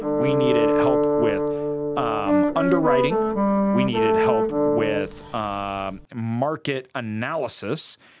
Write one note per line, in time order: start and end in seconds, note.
0.00 2.24 D3
2.24 2.52 D4
2.54 2.81 C#4
2.81 3.08 B3
3.08 3.34 A3
3.34 3.90 G3
3.92 4.48 A3
4.48 5.04 D3